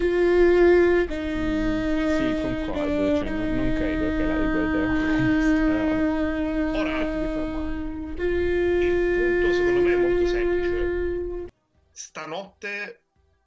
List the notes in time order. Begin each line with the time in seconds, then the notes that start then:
0.00 F4
1.09 D#4
2.74 D4
3.24 D#4
8.18 F4